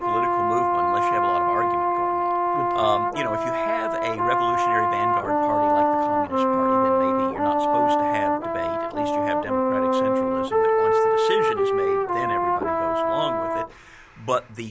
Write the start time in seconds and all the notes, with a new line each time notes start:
0.00 F4
3.13 E4
4.18 F4
5.23 D4
6.29 C4
7.37 D4
8.41 E4
8.93 D4
9.45 C4
10.50 A4
11.55 G4
12.08 F4
12.63 E4